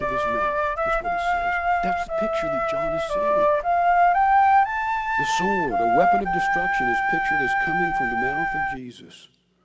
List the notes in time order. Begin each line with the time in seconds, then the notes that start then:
0.00 D5
0.76 E5
1.03 F5
2.07 E5
3.09 D5
3.63 F5
4.14 G5
4.65 A5
5.69 F5
6.24 G5